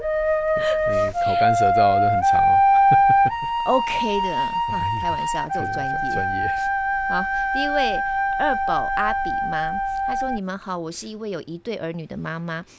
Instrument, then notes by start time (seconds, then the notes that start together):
flute
0.00 D#5
1.13 F5
2.20 G5
3.29 A#5
5.47 G5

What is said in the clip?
你口干舌燥都很长哦。OK 的，哎、开玩笑，这种专业专业。好，第一位。二宝阿比妈，她说：“你们好，我是一位有一对儿女的妈妈。